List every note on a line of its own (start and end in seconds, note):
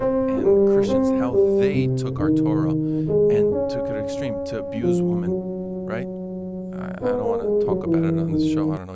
0.00 0.41 C4
0.44 0.87 G3
0.88 1.31 C4
1.31 1.73 G3
1.73 2.17 C3
2.19 3.06 D#3
3.08 3.51 G#3
3.51 4.82 C#4
4.82 5.25 F3
5.25 7.00 F#3
7.02 7.23 B3
7.23 7.42 A#3
7.42 7.64 G#3
7.67 7.85 F#3
7.85 8.29 E3
8.29 8.73 D#3